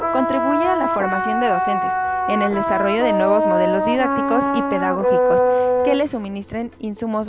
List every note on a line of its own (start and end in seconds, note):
0.00 1.00 E4
1.01 2.51 F#4
2.51 3.00 E4
3.00 3.99 D#4
3.99 4.99 C#4
4.99 5.99 B3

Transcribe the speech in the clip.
contribuye a la formación de docentes, en el desarrollo de nuevos modelos didácticos y pedagógicos que les suministren insumos